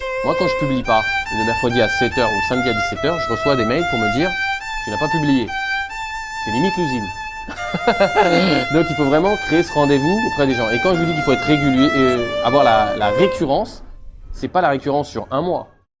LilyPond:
\new Staff \with { instrumentName = "violin" } { \time 4/4 \tempo 4 = 143 c''2 g''4 a''4 | g''4 a''4 f''4 e''4~ | e''4 f''4 g''4 a''4~ | a''4 g''4 a''2~ |
a''2 f''2~ | f''2 g''4 a''4~ | a''4 g''4 f''2 | e''4 d''2 c''4 | }